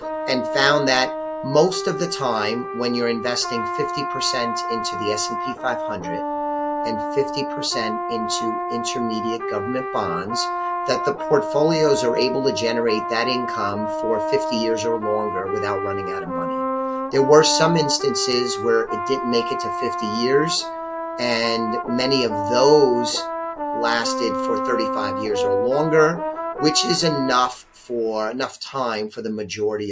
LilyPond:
\new Staff \with { instrumentName = "trombone" } { \time 4/4 \tempo 4 = 70 dis'2 g'2 | f'2~ f'8 dis'8 d'4~ | d'4 f'2 g'4 | f'4 dis'2 f'4 |
dis'4. f'8 g'4 c'4 | d'4 g'4 f'2 | e'4 f'8 e'8 d'4 e'8 d'8 | c'4. b8 e'8 dis'16 e'16 fis'8 e'8 | }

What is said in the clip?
and found that most of the time when you're investing 50% into the S&P 500 and 50% into intermediate government bonds, that the portfolios are able to generate that income for 50 years or longer without running out of money. There were some instances where it didn't make it to 50 years, and many of those lasted for 35 years or longer, which is enough for enough time for the majority